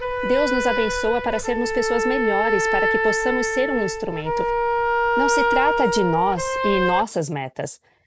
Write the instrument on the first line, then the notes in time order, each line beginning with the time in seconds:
oboe
0.00 B4
1.43 A4
4.24 A#4
6.36 C5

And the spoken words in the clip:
Deus nos abençoa para sermos pessoas melhores, para que possamos ser um instrumento. Não se trata de nós e nossas metas,